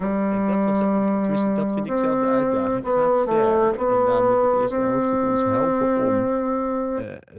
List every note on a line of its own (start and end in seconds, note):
0.00 1.87 G3
1.87 2.81 C4
2.84 3.26 B3
3.26 3.72 A3
3.78 4.69 B3
4.69 7.04 C4